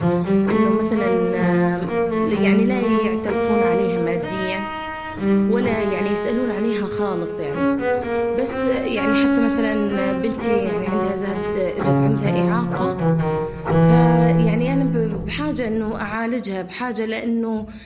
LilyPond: \new Staff \with { instrumentName = "double bass" } { \time 4/4 \tempo 4 = 127 f8 g8 a4 ais4 f4 | ais8 a8 g4 a4 ais4~ | ais4 dis'2 g4 | gis1 |
cis'8 b8 ais4 c'4 cis'4~ | cis'4 c'4 ais8 gis8 fis4 | gis4 cis4 f4 fis8 e8 | dis4 e2. | }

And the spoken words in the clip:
إنه مثلا آه، يعني لا يعترفون عليها ماديا ولا يعني يسألون عليها خالص يعني. بس يعني حتى مثلا بنتي يعني عندها زهد إجت عندها إعاقة فيعني أنا بحاجة إنه أعالجها بحاجة لأنه